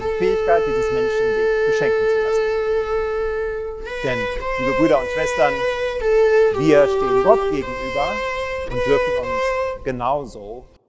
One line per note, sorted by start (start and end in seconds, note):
0.00 3.86 A4
3.86 4.39 B4
4.40 4.94 C5
4.94 6.01 B4
6.01 6.53 A4
6.53 7.60 G4
7.61 8.68 C5
8.70 9.23 B4
9.23 9.76 C5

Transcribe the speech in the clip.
Fähigkeit dieses Menschen, sich beschenken zu lassen. Denn, liebe Brüder und Schwestern, wir stehen Gott gegenüber und dürfen uns genauso